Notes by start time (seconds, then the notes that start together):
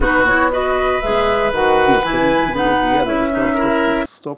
0.00 B3 D#4 F#4 B4
0.26 E4 C#5
0.51 F#4 B4 D#5
1.01 G#3 G#4 E5
1.51 D#3 F#4 F#5
2.02 E3 E4 G#5
2.53 B3 D#4 F#5
3.05 C#4 E4 E5
3.31 D#4
3.53 E4 A#4